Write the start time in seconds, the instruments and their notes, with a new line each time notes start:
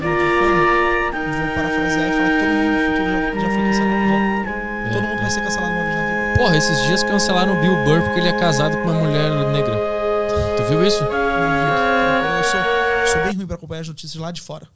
0.00 cello A#3, viola F4, oboe D5, clarinet A#5
1.11 viola D#4, cello D#4, oboe A#4, clarinet G5
3.32 cello G3, clarinet A#5
4.44 cello G#3, oboe C5, clarinet G#5
8.88 viola G#4, clarinet D#5
11.09 cello C#4, oboe C#5, clarinet F5
11.69 cello C4
12.20 cello A#3, viola A#4, clarinet F#5